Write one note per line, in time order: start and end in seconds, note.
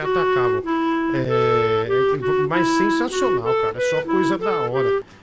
0.01 0.62 F#4
0.62 1.25 E4
1.26 1.86 A4
1.86 2.18 G4
2.18 2.48 F#4
2.48 3.08 E4
3.08 3.39 F#4
3.42 3.73 A4
3.76 4.05 B4
4.05 4.36 E4
4.38 4.70 A4
4.71 5.02 G4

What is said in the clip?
atacavam. É, mas sensacional, cara. É só coisa da hora.